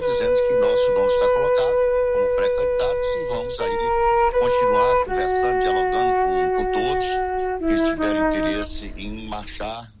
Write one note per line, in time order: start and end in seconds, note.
0.00 3.58 B4
3.58 4.31 A#4
4.32 5.04 B4
5.06 7.59 F#4
7.59 7.96 E4
7.97 8.69 D#4